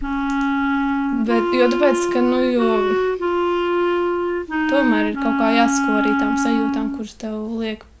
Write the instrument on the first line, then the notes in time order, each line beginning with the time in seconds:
clarinet
0.01 C#4
1.26 F4
2.56 F#4
3.17 F4
4.48 D#4
5.12 C#4